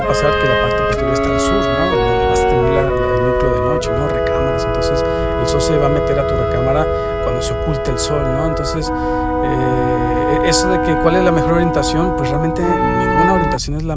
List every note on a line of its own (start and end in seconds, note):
0.00 0.96 G#3
0.00 1.89 G#4
0.00 0.95 C5
0.00 0.95 D#5
0.95 1.89 C#4
0.95 2.84 C#5
0.95 1.90 E5
1.89 2.84 A#3
1.89 3.79 F#4
1.89 2.61 F#5
2.61 2.85 E5
2.84 3.82 B3
2.84 12.60 B4
2.84 3.78 D#5
3.78 7.84 E3
3.78 8.80 G#4
3.78 8.78 E5
7.84 8.79 E4
8.79 12.62 B3
8.79 13.57 D#4
8.79 12.60 F#5
12.61 13.57 F#3
12.61 13.56 A4
12.61 13.57 A5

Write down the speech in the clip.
a pasar que la parte posterior está al sur, ¿no? Donde vas a tener el núcleo de noche, ¿no? Recámaras. Entonces el sol se va a meter a tu recámara cuando se oculta el sol, ¿no? Entonces eh, eso de que cuál es la mejor orientación, pues realmente ninguna orientación es la